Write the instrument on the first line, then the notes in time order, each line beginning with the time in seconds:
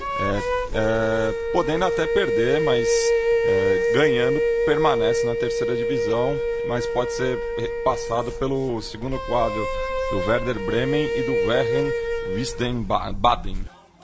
viola
0.00 C#5
0.32 B4
0.72 A#4
9.11 C5
10.53 A#4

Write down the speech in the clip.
é, é, podendo até perder, mas é, ganhando permanece na terceira divisão, mas pode ser passado pelo segundo quadro do Werder Bremen e do Werren Wiesbaden.